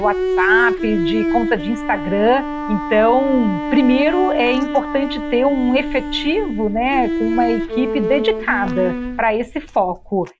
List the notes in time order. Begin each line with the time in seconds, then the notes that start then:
0.00 F#4
0.78 E4
1.56 D4
6.91 E4
7.69 A3
8.46 B3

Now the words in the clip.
WhatsApp, de conta de Instagram. Então, primeiro é importante ter um efetivo, né, com uma equipe dedicada para esse foco.